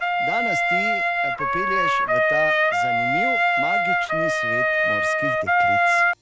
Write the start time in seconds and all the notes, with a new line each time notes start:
0.00 F5
1.38 C#5
2.07 D#5
2.71 F5
4.08 D#5
5.46 F5